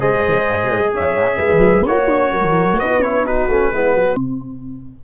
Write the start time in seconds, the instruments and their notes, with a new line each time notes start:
0.00 tuba G#3, trombone G#4, horn C5, trumpet D#5
0.93 tuba C#4, horn C#5, trumpet E5
1.37 tuba G#3, horn B4
1.86 tuba A#3, trombone F#4, trumpet C#5, horn C#5
2.31 tuba F#3, horn A#4
2.78 tuba B3, horn B4, trumpet D#5
3.02 trombone E4, trumpet C#5
3.25 trombone D#4, horn F#4, trumpet B4
3.48 tuba A3, trombone C#4
3.71 tuba G#3, trombone B3, horn E4
3.93 tuba F#3, horn F#4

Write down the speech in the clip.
ready to I start. hear I hear a, a knock at the Boom, door. boom, boom, boom, boom, boom. Boom.